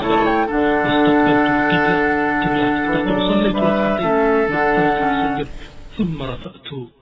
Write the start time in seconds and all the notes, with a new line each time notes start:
0.00 A3 E4 C#5 A5
0.25 G5
0.46 D3 D4 A4 F#5
2.85 E3
3.03 F#3 D5
3.52 G3 B4 E5
4.01 A3 C#4 A4
4.47 D3 D4 F#5
4.95 C#4